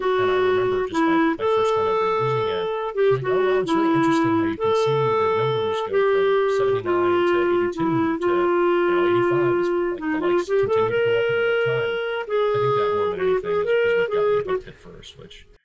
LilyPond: \new Staff \with { instrumentName = "clarinet" } { \time 4/4 \tempo 4 = 132 fis'2 e'4 a'4~ | a'2~ a'8 g'8 fis'4 | e'2 a'2~ | a'4 g'2 f'4~ |
f'4 e'4 f'2~ | f'2 dis'8 f'8 g'8 a'8 | ais'2. gis'4~ | gis'4 fis'8 gis'8 ais'4 gis'8. fis'16 | }